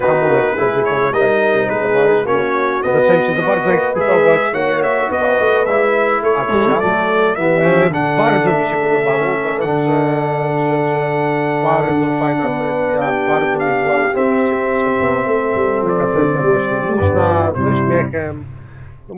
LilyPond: <<
  \new Staff \with { instrumentName = "trumpet" } { \time 4/4 \tempo 4 = 106 b'4. cis''8 dis''4 b'4 | cis''4 dis''2 e''4 | fis''8 e''8 dis''4 e''4 cis''4 | d''4 e''4 fis''4 e''4~ |
e''4 fis''2.~ | fis''2. g''4 | f''4 e''2. | d''2. c''4 | }
  \new Staff \with { instrumentName = "horn" } { \time 4/4 fis'4 gis'4 ais'4 gis'4 | fis'2 b'2 | cis''4 b'2 a'4~ | a'4 g'4 a'2~ |
a'1~ | a'2 b'4 g'4~ | g'2. a'4~ | a'4 g'4. f'8 e'4 | }
  \new Staff \with { instrumentName = "trombone" } { \time 4/4 dis'4 e'4 dis'2 | cis'4 b4 fis'4 gis'4 | fis'2 e'2 | a4 b8 cis'8 d'2 |
cis'4 d'2.~ | d'1~ | d'4 c'2.~ | c'2 b4 g4 | }
  \new Staff \with { instrumentName = "tuba" } { \time 4/4 b8 ais8 gis4 g4 gis4 | ais4 b4. ais8 gis4 | ais4 b8 a8 gis4 a8 g8 | fis4 e4 d4 a4~ |
a4 d2.~ | d4 d'4 b2~ | b4 c'4. b8 a8 g8 | f8 d8 g4 g,4 c4 | }
>>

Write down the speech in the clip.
hamulec w pewnych momentach e, dawałeś, bo, bo zacząłem się za bardzo ekscytować i mnie porywała cała akcja. E, bardzo mi się podobało. Uważam, że, że, że bardzo fajna sesja. Bardzo mi była osobiście potrzebna taka sesja właśnie luźna, ze śmiechem. No,